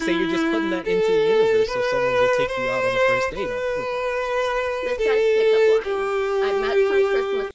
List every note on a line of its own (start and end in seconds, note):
0.00 0.83 E4
0.84 1.67 A4
1.67 2.48 B4
2.48 3.31 C5
3.35 4.98 B4
4.98 5.81 A4
5.83 7.50 G4